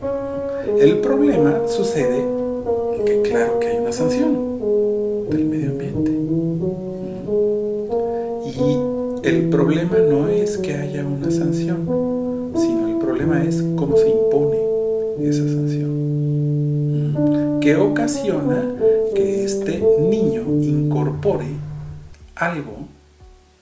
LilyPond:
\new Staff \with { instrumentName = "tuba" } { \time 4/4 \tempo 4 = 91 cis'4 gis4 ais4 b4 | ais8 gis8 ais4 b4 gis4 | dis8 cis8 dis8 e8 fis4 gis4 | ais4 b4 e4 a8 gis8 |
fis4 e4 b4 e'4 | e4 a2 d4~ | d2 d'4. cis'8 | b8 a8 g4 a4 d4 | }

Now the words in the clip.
El problema sucede que claro que hay una sanción del medio ambiente. Y el problema no es que haya una sanción, sino el problema es cómo se impone esa sanción. Que ocasiona que este niño incorpore algo